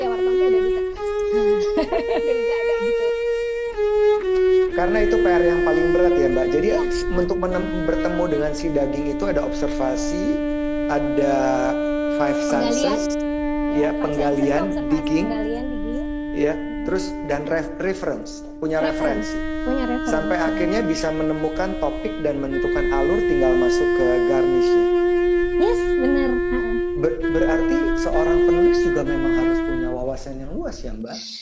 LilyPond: \new Staff \with { instrumentName = "viola" } { \time 4/4 \tempo 4 = 64 fis'4 gis'4 ais'2 | gis'8 fis'8 f'2. | dis'4 d'2.~ | d'1~ |
d'1 | dis'1 | f'1~ | f'4 e'4 f'4 e'4 | }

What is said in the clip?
ya wartawan tuh udah bisa udah bisa agak gitu. Karena itu PR yang paling berat ya Mbak. Jadi Iya. untuk bertemu dengan si daging itu ada observasi, ada five Penggalian. senses, ya, five penggalian, senses, digging, penggalian, digging, ya, terus dan ref- reference, punya referensi. punya referensi. Sampai akhirnya bisa menemukan topik dan menentukan alur tinggal masuk ke garnishnya. Yes. Ha-ha. Ber- berarti seorang penulis juga memang harus punya wawasan yang luas ya Mbak.